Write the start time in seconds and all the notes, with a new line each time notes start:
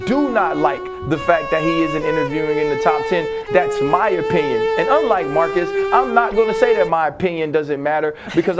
0.00 F#4
1.15 C#5
2.00 B4
2.28 A4
3.46 G#4
4.03 A4
5.16 G4
6.33 A4